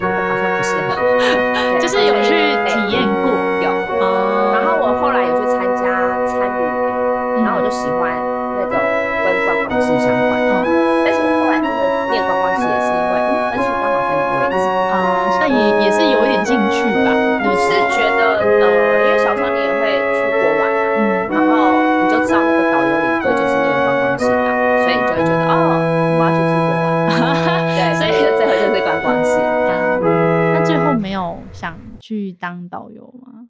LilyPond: <<
  \new Staff \with { instrumentName = "trumpet" } { \time 4/4 \tempo 4 = 62 cis''4 dis''4 f''4 fis''4~ | fis''4 dis''2.~ | dis''4 e''4 fis''4 gis''4 | ais''4 gis''2 ais''4 |
gis''4 fis''4 f''4 dis''4 | e''2 fis''4 gis''4 | fis''4 dis''4 gis''2~ | gis''4 fis''2 e''4 | }
  \new Staff \with { instrumentName = "horn" } { \time 4/4 ais'4 b'2 ais'4 | cis''4 b'2.~ | b'4. ais'8 b'2 | cis''4 dis''4 cis''2~ |
cis''8 c''8 ais'4 gis'8 ais'8 c''4 | cis''2 b'2 | cis''4 b'2.~ | b'4 cis''4 b'2 | }
  \new Staff \with { instrumentName = "trombone" } { \time 4/4 fis'2 gis'4 cis'4 | fis'1~ | fis'4 e'4 dis'4 e'4~ | e'8 fis'4. f'4 fis'8 f'8 |
dis'4 cis'8 dis'8 f'8 fis'8 gis'4~ | gis'4 a'4 fis'4 e'4 | cis'4 fis'4 e'2~ | e'2 dis'4 gis'4 | }
  \new Staff \with { instrumentName = "tuba" } { \time 4/4 fis4 b4 gis4 fis4 | ais4 b2.~ | b4 cis'4 b4 e'8 dis'8 | cis'4 b4 cis'4 fis4 |
gis4 ais8 c'8 cis'4 gis4 | cis'2 dis'4 e'4 | ais4 b4 e2~ | e4 a4 b4 e4 | }
>>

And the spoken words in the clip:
我好像不适合，就是有去体验过，有啊。然后我后来有去参加参旅营，然后我就喜欢那种跟观光系相关的。嗯。但是我后来真的念观光系也是因为，嗯，分数刚好在那个位置啊，但也也是有一点兴趣吧。那个时候是觉得，呃，因为小时候你也会出国玩嘛，嗯，然后你就知道那个导游领队就是念观光系的，所以你就会觉得，哦，我要去出国玩，对，所以就最后就是观光系 这样子。那最后没有想去当导游吗？